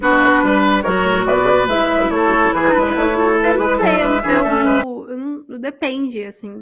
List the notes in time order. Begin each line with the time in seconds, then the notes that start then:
0.01 B3 D4 F#4 B4
0.43 G3 B4
0.82 F#3 F#4 A#4 C#5
1.25 B3 B4 D5
1.67 G#3 E4 E5
2.09 A3 A4 C#5
2.52 E3 G#4 B4
2.75 G#3 B4
2.94 A3 C#5
3.18 A4
3.41 B4
3.58 G#3 B4
3.77 F#3 A4 E5
4.01 G#3 B4
4.22 E3 D4 G#4
4.43 A3 C#4 A4
4.64 G#3 B4